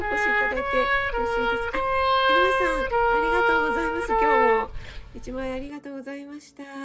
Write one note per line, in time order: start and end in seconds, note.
0.00 0.55 G#4
0.55 1.12 C#5
1.12 1.71 A#4
1.73 2.90 C5
2.90 4.08 A#4
4.08 4.67 A4